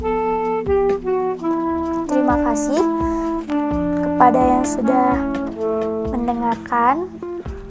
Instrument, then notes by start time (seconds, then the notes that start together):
saxophone
0.00 A4
0.63 G4
1.01 F#4
1.38 E4
2.06 D4
2.74 E4
3.45 D4
4.80 C#4
5.53 A3